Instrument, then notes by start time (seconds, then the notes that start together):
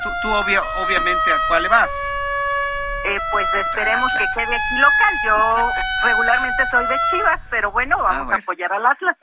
oboe
0.00 F5
0.61 D#5
1.81 C#5
3.16 E5
3.78 F#5
4.36 G#5
5.55 F#5
6.74 E5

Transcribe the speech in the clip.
Tú, tú obviamente, ¿a cuál le vas? Eh, pues esperemos que quede aquí local. Yo regularmente soy de Chivas, pero bueno, ah, vamos a apoyar al Atlas.